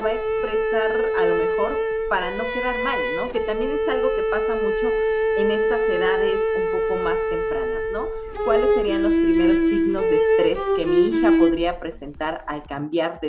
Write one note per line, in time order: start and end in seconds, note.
0.00 2.19 A4
2.19 3.31 B4
3.33 8.34 A4
8.35 8.88 G#4
8.88 9.97 E4
9.97 10.53 A4
10.55 10.83 G4
10.83 11.11 F4
11.11 11.66 E4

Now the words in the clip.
va a expresar a lo mejor para no quedar mal, ¿no? Que también es algo que pasa mucho en estas edades un poco más tempranas, ¿no? ¿Cuáles serían los primeros signos de estrés que mi hija podría presentar al cambiar de